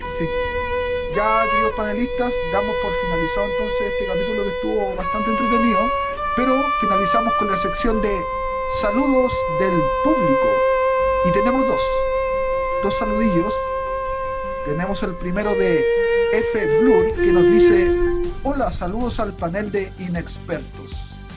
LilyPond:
\new Staff \with { instrumentName = "viola" } { \time 4/4 \tempo 4 = 105 b'2 cis''4 b'4~ | b'1~ | b'8. cis''2 d''4~ d''16~ | d''4.~ d''16 c''2~ c''16~ |
c''1~ | c''1~ | c''2. ais'4~ | ais'4 a'4 f'2 | }